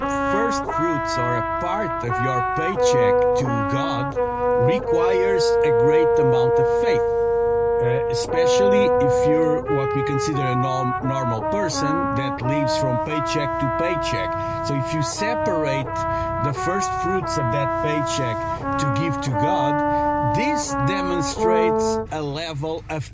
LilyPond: \new Staff \with { instrumentName = "trombone" } { \time 4/4 \tempo 4 = 87 cis'4 e'2 fis'4 | b4 cis'4 b4 ais4~ | ais1 | b2 gis'4 fis'4 |
e'8 dis'8 cis'4 dis'4 e'4~ | e'2 dis'4 e'4 | fis'4 e'2 cis'4 | d'2 cis'4 a4 | }